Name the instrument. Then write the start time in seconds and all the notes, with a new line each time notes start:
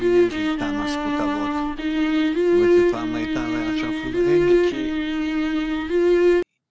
viola
0.00 F4
0.31 D#4
0.57 D4
1.78 D#4
2.34 F4
2.95 D#4
4.13 F4
4.71 D#4
5.89 F4